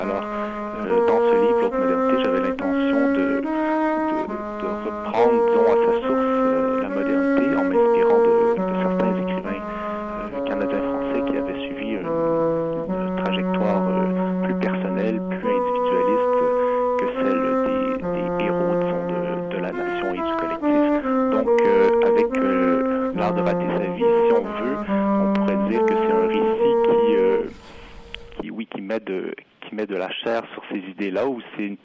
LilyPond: \new Staff \with { instrumentName = "bassoon" } { \time 4/4 \tempo 4 = 70 gis4 ais4 c'4 cis'4 | dis'4 gis4 ais4 c'4 | cis'4 ais4 fis4 gis4 | cis2 e4 fis4~ |
fis2 b2 | c'4 f2 f'8 e'8 | d'8 c'8 ais4 c'4 f4 | ais8 gis8 g4 a4 ais4 | }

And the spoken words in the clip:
Alors, euh, dans ce livre, L'autre modernité, j'avais l'intention de, de, reprendre, disons, à sa source la modernité en m'inspirant de, de, certains écrivains canadiens-français qui avaient suivi une, une trajectoire plus personnelle, plus individualiste que celle des, des héros, disons, de, de, la nation et du collectif. Donc, euh, avec euh, l'art de rater sa vie, si on veut, on pourrait dire que c'est un récit qui, euh, qui, oui, qui met de, qui met de la chair sur ces idées-là, ou c'est